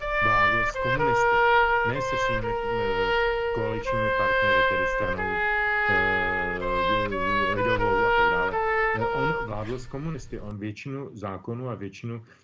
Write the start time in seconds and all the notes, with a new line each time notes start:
0.00 D5
0.74 C5
0.98 A#4
1.94 C5
2.42 A#4
3.85 C5
5.16 G#4
6.60 C5
7.10 C#5
7.56 B4
7.79 A#4
8.52 A4
8.99 A#4